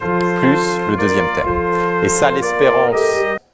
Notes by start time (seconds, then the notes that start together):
0.00 F3 F4 A4 C5
0.96 A#3 A#4 D5
1.44 F3 A4 C5
2.40 A#3 A#4 D5
2.91 A3 G4 D#5
3.14 G3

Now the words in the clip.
plus le deuxième terme. Et ça, l'espérance